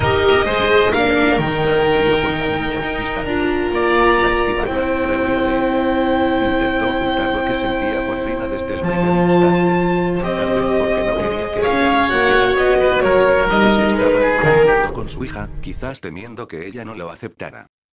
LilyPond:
<<
  \new Staff \with { instrumentName = "violin" } { \time 4/4 \tempo 4 = 129 dis''2 f''4 g''4~ | g''2. ais''4~ | ais''2 g''2~ | g''1~ |
g''2. a''4~ | a''2 dis''2~ | dis''4 f''4 fis''4 dis''4 | cis''4 dis''4 b'4 ais'4 | }
  \new Staff \with { instrumentName = "oboe" } { \time 4/4 ais'4 c''4 ais'2~ | ais'1 | d''2 c''2~ | c''1~ |
c''1~ | c''1~ | c''4 cis''2~ cis''8 b'8 | ais'2~ ais'8 gis'4 g'8 | }
  \new Staff \with { instrumentName = "viola" } { \time 4/4 g'4 gis'4 d'4 dis'4~ | dis'2. f'4~ | f'2 e'2~ | e'1~ |
e'2. f'4~ | f'2 g'2 | gis'2 fis'2~ | fis'4 dis'2. | }
  \new Staff \with { instrumentName = "double bass" } { \time 4/4 dis'4 gis4 ais4 dis4~ | dis2 dis'4 d'4 | ais2 c'2~ | c'1~ |
c'2. f4~ | f2 c'2 | gis4 cis'4 ais4 b4 | fis4 g4 gis4 dis4 | }
>>